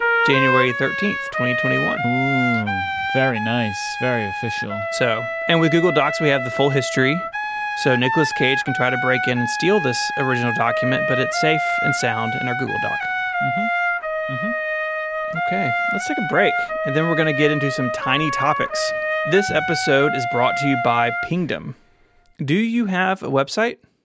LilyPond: \new Staff \with { instrumentName = "trumpet" } { \time 4/4 \tempo 4 = 90 ais'8 c''8 cis''4 dis''4 f''4 | g''4 gis''2 e''4~ | e''2. gis''4 | a''8 gis''8 fis''4 gis''2 |
dis''4 f''4 fis''4 gis''8 fis''8 | f''4 dis''2 f''4 | fis''8 f''8 dis''2 cis''4 | dis''4 fis''4 f''2 | }